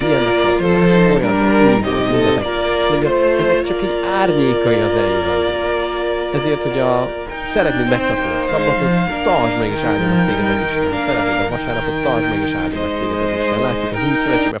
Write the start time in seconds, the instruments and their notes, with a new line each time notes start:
0.00 cello A#3, viola F4, violin A#4 D5
0.58 cello F3, violin A4 C5
0.92 viola D#4
1.20 cello G3, viola D4, violin A#4
1.80 cello C3, viola D#4, violin G4 D#5
2.11 violin A4
2.41 cello A#3, viola F4, violin A#4 D5
3.03 cello A3, violin C5
3.62 cello A#3, violin A#4 D5
7.28 viola D#4, cello D#4, violin G5
7.58 cello D4
7.86 cello C4, violin C5
8.18 cello A#3
8.47 cello G#3, violin F5
8.77 cello F3
9.07 cello A#3, viola D4, violin A#4
9.68 cello D#3, viola D#4, violin G5
9.98 cello F3
10.30 cello G3
10.61 cello D#3
10.89 cello A#3, viola D4, violin F5
11.48 cello D#3, viola D#4, violin G5
12.72 cello G#3, violin C5 D#5
13.92 cello D#4, violin A#4 G5
14.24 viola D4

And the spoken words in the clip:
ilyennek tartja, a másik olyannak, új hold, ünnepek. Azt mondja, ezek csak egy árnyékai az eljövendőnek. Ezért, hogy a, szeretnéd megtartani a szabbatot, tartsd meg és áldja meg téged az Isten. Ha szeretnéd a vasárnapot, tartsd meg és áldja meg téged az Isten. Látjuk, az új szövetségben